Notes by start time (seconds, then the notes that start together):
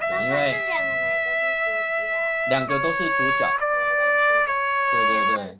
0.00 E5
2.68 C#5
3.60 D5
4.47 C#5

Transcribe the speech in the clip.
因为这两个哪一个是主角？两个都是主角。两个都是主角。对对对。